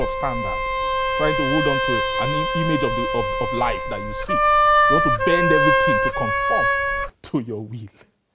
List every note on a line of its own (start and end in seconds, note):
0.00 4.25 C5
4.27 5.18 D5
5.18 6.11 C5
6.11 7.06 C#5